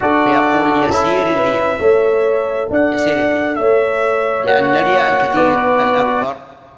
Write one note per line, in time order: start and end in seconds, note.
0.00 0.88 D4
0.00 0.89 F#4
0.00 1.34 A4
0.00 0.90 D5
0.88 1.77 C#4
0.88 1.79 E4
0.88 2.69 E5
1.34 1.79 B4
1.79 2.68 A3
1.79 4.46 A4
1.79 2.70 C#5
2.69 3.58 D4
2.69 3.59 D5
2.69 3.55 F#5
3.55 4.44 A3
3.55 5.35 C#5
3.55 4.45 E5
4.44 5.34 A#3
4.44 6.25 F#4
4.44 5.35 F#5
5.35 6.25 B3
5.35 6.24 B4
5.35 6.25 D5